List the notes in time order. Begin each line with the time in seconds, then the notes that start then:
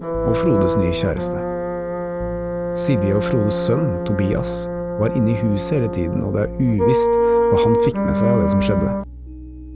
0.00 E3
1.14 F3
6.77 A#3
7.92 G3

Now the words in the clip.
og Frodes nye kjæreste. Silje og Frodes sønn, Tobias, var inne i huset hele tiden, og det er uvisst hva han fikk med seg av det som skjedde.